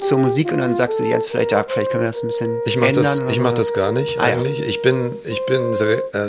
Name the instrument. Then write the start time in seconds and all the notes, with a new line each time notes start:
horn
0.00 G4
0.43 F4
0.85 A4
1.30 A#4
1.67 C5
2.12 A#4
5.27 C5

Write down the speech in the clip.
zur Musik und dann sagst du Jens vielleicht ja, vielleicht können wir das ein bisschen ich mach ändern das ich mache das gar nicht ah, eigentlich ja. ich bin ich bin sehr, äh,